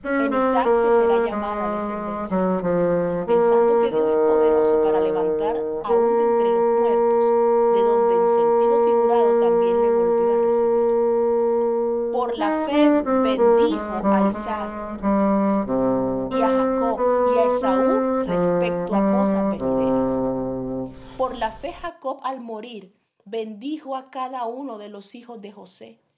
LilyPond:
\new Staff \with { instrumentName = "bassoon" } { \time 4/4 \tempo 4 = 92 cis'8 c'8 ais4 gis4. fis8 | f4 ais4 dis2~ | dis4 ais2.~ | ais1~ |
ais2. dis'8 d'8 | c'8 ais8 gis8 g8 gis4 g4 | c4 c'4 b4 c'4 | f4 g4 c2 | }